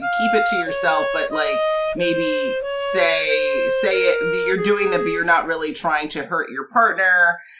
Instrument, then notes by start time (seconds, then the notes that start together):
clarinet
0.00 F5
0.66 C#5
1.30 D#5
1.97 C5
2.62 C#5
3.25 C5
3.90 A#4
4.55 G#4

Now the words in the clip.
you keep it to yourself, but like maybe say, say it, you're doing that, but you're not really trying to hurt your partner.